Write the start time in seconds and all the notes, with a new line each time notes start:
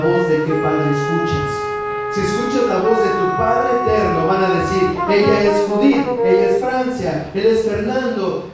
0.00 A#4
0.49 G#4
2.83 F#4
4.97 F4
5.07 D#4
5.19 C#4
5.45 D#4
5.67 G#3
5.95 C#4
6.03 B3
6.15 A#3